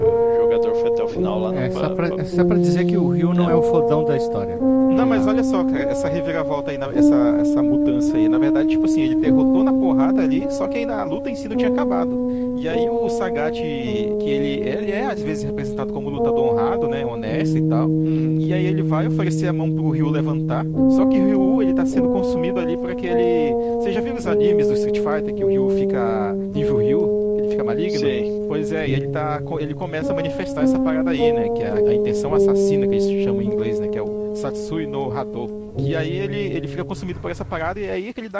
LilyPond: \new Staff \with { instrumentName = "tuba" } { \time 4/4 \tempo 4 = 52 ais4 fis4 f4 ais4 | c'4 cis'4 d'4 dis'4 | c'4 cis'4 b4 ais4 | gis2 ais4 dis4~ |
dis2 c'4 b4 | ais4 gis4 g4 gis4~ | gis4 cis4 cis'8 c'8 ais8 gis8 | g4 gis2 cis4 | }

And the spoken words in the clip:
o jogador foi até o final lá no é, só pra, pra... É só pra dizer que o Ryu não é, é o fodão da história. Não, mas olha só, cara, essa reviravolta aí, essa, essa mudança aí, na verdade, tipo assim, ele derrotou na porrada ali, só que ainda a luta em si não tinha acabado. E aí o Sagat, que ele, ele é às vezes representado como lutador honrado, né, honesto e tal. Uhum. E aí ele vai oferecer a mão pro Ryu levantar. Só que o Ryu, ele tá sendo consumido ali para que ele... Você já viu os animes do Street Fighter que o Ryu fica Evil Ryu? Ele fica maligno? Sim. Pois é, e ele tá. Ele começa a manifestar essa parada aí, né? Que é a, a intenção assassina que eles chamam em inglês, né? Que é o Satsui no Hado. Que aí ele, ele fica consumido por essa parada e é aí que ele dá